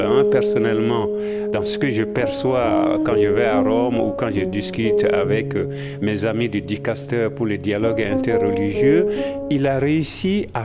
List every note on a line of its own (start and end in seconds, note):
0.00 2.17 G#3
2.19 2.62 C#4
2.63 3.06 D#4
3.08 3.51 G#3
3.51 3.91 C4
3.91 4.34 C#4
4.35 4.78 F#3
4.83 5.23 G#3
5.23 7.81 C#3
7.81 8.03 C#4
8.08 8.28 C4
8.28 8.72 A#3
8.73 9.15 G#3
9.15 9.58 C#4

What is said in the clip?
hein, personnellement, dans ce que je perçois quand je vais à Rome ou quand je discute avec euh, mes amis du dicaster pour le dialogue interreligieux, il a réussi à